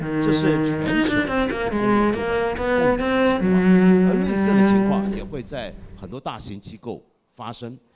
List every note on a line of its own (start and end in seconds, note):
0.00 0.86 D#3
0.86 1.07 D#4
1.08 1.27 D4
1.27 1.49 C4
1.50 1.71 A#3
1.71 2.13 G#3
2.13 2.56 A#3
2.57 2.99 B3
2.99 3.40 C4
3.40 4.26 F#3
4.26 5.12 G3